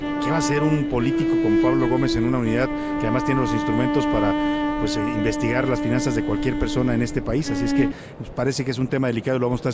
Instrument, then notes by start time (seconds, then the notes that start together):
viola
0.00 D4
0.98 E4
2.43 D4
7.45 C#4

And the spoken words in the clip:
¿Qué va a hacer un político como Pablo Gómez en una unidad que además tiene los instrumentos para pues eh, investigar las finanzas de cualquier persona en este país? Así es que pues, parece que es un tema delicado y lo vamos a estar